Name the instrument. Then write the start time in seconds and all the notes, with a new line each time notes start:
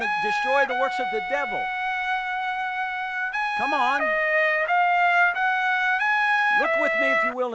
trumpet
0.00 G#5
0.69 F#5
3.32 G#5
3.99 D#5
4.67 F5
5.35 F#5
5.99 G#5
6.64 E5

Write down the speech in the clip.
the, destroy the works of the devil. Come on. Look with me, if you will,